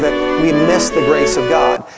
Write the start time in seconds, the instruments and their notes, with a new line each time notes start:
0.00 cello B3, viola D4, violin F#4 D5
0.48 cello G#3, viola B3, violin E4
0.88 cello A3, viola F#4, violin A4 C#5
1.33 cello B3, violin B4 D5